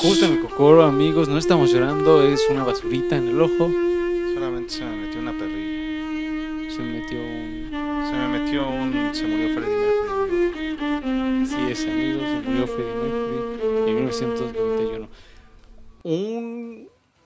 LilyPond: \new Staff \with { instrumentName = "viola" } { \time 4/4 \tempo 4 = 128 e'4 g'2 f'4 | g'4 a'8 g'8 f'2~ | f'2 dis'2~ | dis'1~ |
dis'8 d'2 c'8 d'8 dis'8~ | dis'8 gis'4 g'8 f'8 dis'8 d'8 c'8~ | c'8 d'8 dis'4 d'8 c'8 ais4~ | ais4 a4 ais4 a4 | }